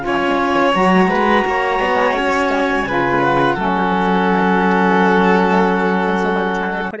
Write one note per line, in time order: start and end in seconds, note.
0.00 0.75 C#4
0.00 0.71 F4
0.00 0.75 G#5
0.06 1.09 C#5
0.73 1.07 F#3
0.73 2.85 F#4
0.73 2.16 A#5
1.07 1.42 G#3
1.07 1.44 B4
1.47 1.79 A#3
1.47 2.87 C#5
1.79 2.12 B3
2.12 2.83 C#4
2.12 3.22 G#5
2.84 3.54 C#3
2.84 3.56 F4
2.84 3.54 B4
3.23 6.91 F#5
3.54 6.91 F#3
3.54 6.91 C#4
3.54 6.90 A4